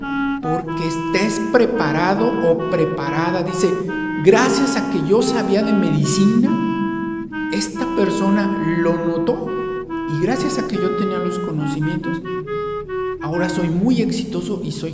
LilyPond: \new Staff \with { instrumentName = "clarinet" } { \time 4/4 \tempo 4 = 140 cis'4 b8 e'2~ e'8 | dis'4 e'4 fis'4 e'4 | fis'4 dis'4 cis'2 | c'4 cis'4 fis'4 e'4~ |
e'4 dis'4 e'2~ | e'2 fis'4 e'4 | fis'4 gis'2 cis'8 dis'8 | e'8 fis'8 gis'4 fis'8. e'16 dis'4 | }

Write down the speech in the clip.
porque estés preparado o preparada. Dice, gracias a que yo sabía de medicina, esta persona lo notó y gracias a que yo tenía los conocimientos, ahora soy muy exitoso y soy